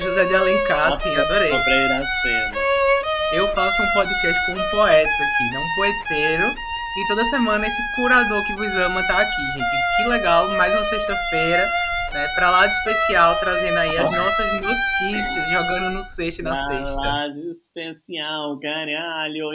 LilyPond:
\new Staff \with { instrumentName = "violin" } { \time 4/4 \tempo 4 = 119 cis''2 dis''4 f''4 | fis''4 cis''4 dis''4 f''4 | fis''4 dis''4 gis''4 ais''4 | gis''4 ais''2 gis''4~ |
gis''4 fis''2 f''4 | dis''2 f''2 | fis''4. e''8 dis''2 | e''4 g''4 fis''2 | }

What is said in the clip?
José de Alencar, assim, adorei. Pra Iracema eu faço um podcast com um poeta aqui, né? Um poeteiro. E toda semana esse curador que vos ama tá aqui, gente. Que legal, mais uma sexta-feira, né? Pra lá de especial, trazendo aí as nossas notícias, jogando no sexto e na pra sexta. Lá de especial, caralho.